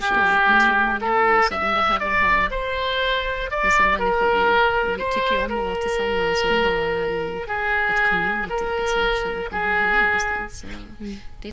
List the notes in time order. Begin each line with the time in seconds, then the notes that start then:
0.00 G4
1.00 A4
1.50 E5
2.00 D5
2.50 C5
3.50 D5
3.98 A#4
4.98 C5
5.49 A#4
7.47 G#4
8.49 A#4
9.51 G#4